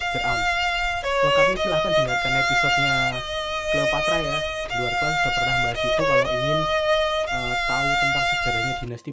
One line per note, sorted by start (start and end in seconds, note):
0.00 1.03 F5
1.03 1.55 C#5
1.56 2.07 D#5
2.07 3.12 F5
3.12 4.68 D#5
4.69 5.74 F5
5.75 5.99 D#5
5.99 6.25 C#5
6.25 7.27 D#5
7.27 8.83 F5